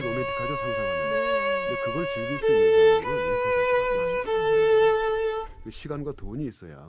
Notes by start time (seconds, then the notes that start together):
0.00 C#5
2.41 A4
3.03 B4
4.25 A4